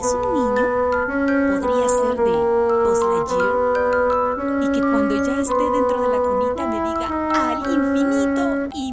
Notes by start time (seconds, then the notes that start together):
0.00 B3
1.07 C#4
1.61 B3
2.16 A#3
3.27 B3
4.36 C#4
5.46 B3
6.55 E4
7.08 D#4
7.59 C#4